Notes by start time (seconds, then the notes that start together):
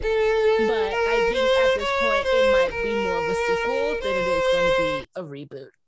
0.02 A4
0.89 A#4
1.33 C5
1.79 C#5
2.23 C5
2.70 A#4
4.01 C5